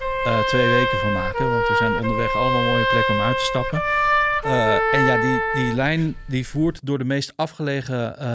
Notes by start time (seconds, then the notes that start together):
0.00 C5
1.33 A#4
2.02 C5
3.73 D5
4.43 A4